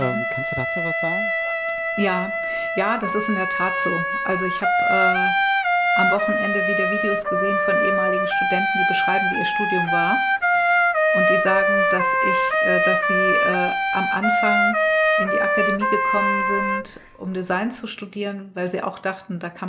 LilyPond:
\new Staff \with { instrumentName = "trumpet" } { \time 4/4 \tempo 4 = 114 e''1~ | e''4.~ e''16 cis''2~ cis''16~ | cis''8. f''4 g''4 f''4 dis''16~ | dis''4.~ dis''16 d''2 g''16~ |
g''4.~ g''16 gis''4 g''4 f''16~ | f''8. dis''4 d''4 c''4 dis''16~ | dis''8. d''4 g''4~ g''16 f''4 | dis''4 d''4 c''2 | }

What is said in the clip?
Ähm, kannst du dazu was sagen? Ja, ja, das ist in der Tat so. Also ich habe äh, am Wochenende wieder Videos gesehen von ehemaligen Studenten, die beschreiben, wie ihr Studium war. Und die sagen, dass ich, äh, dass sie äh, am Anfang in die Akademie gekommen sind, um Design zu studieren, weil sie auch dachten, da kann